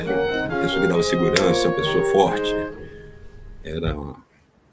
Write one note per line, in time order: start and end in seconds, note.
0.00 0.27 A#3
0.00 0.25 C#4
0.00 0.44 A#4
0.00 0.49 F#5
0.27 0.49 C4
0.27 0.50 D#4
0.47 0.93 C#4
0.47 0.69 F4
0.47 0.69 G#4
0.47 0.93 F5
0.69 0.92 G4
0.69 0.94 A#4
0.93 1.38 G#3
0.93 1.17 G#4
0.93 1.78 C5
0.93 1.38 D#5
1.17 1.36 F#4
1.36 1.82 A#3
1.36 1.81 F4
1.36 2.26 C#5
1.78 2.27 D#3
1.78 2.28 G4
1.78 2.23 A#4
2.25 2.73 G#3
2.25 2.73 D#4
2.25 2.69 G#4
2.25 2.71 C5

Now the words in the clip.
Era uma pessoa que dava segurança, uma pessoa forte. Era,